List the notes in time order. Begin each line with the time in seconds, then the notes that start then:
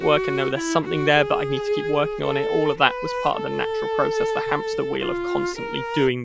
0.00 F#4
0.55 E4
0.85 F#4
1.13 G#4
2.22 A4
2.78 B4
3.32 A4
4.99 F4
5.55 A#4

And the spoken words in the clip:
work and know there's something there, but I need to keep working on it. All of that was part of the natural process, the hamster wheel of constantly doing